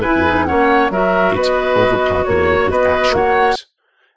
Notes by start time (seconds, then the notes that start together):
0.00 E4 B4 G#5
0.25 D#4
0.45 A#3 C#4 C#5 F#5
0.90 F#3 F#4 A#4 E5
1.34 B3 B4 D#5
2.24 A#3 C#5
2.69 B3 B4 D#5
3.10 A#3 F#5
3.16 C#5